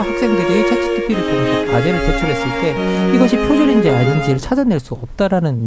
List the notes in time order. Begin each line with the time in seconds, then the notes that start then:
0.00 A#3 F4 A#4 C#5
1.11 C4 D#4 G#4 D#5
1.65 C#4 F5
2.19 A#3 A#4
2.75 F#3 D#5
3.29 G#3 C4 G#4
3.82 C#3 G#3 F5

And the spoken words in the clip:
학생들이 챗 GPT를 통해서 과제를 제출했을 때 이것이 표절인지 아닌지를 찾아낼 수 없다라는